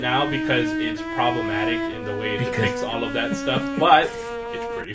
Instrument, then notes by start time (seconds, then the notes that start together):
cello
0.00 D#4
0.96 E4
1.91 B3
2.92 C#4
3.90 A#3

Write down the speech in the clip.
now because it's problematic in the way it Because- depicts all of that stuff, but it's pretty